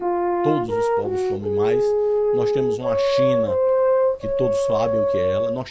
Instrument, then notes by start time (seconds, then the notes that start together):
horn
0.00 F4
0.68 A#4
1.05 F#4
1.41 G#4
2.81 C#5
3.46 C5
4.20 C#5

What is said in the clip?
todos os povos comem mais. Nós temos uma China que todos sabem o que é ela. Nós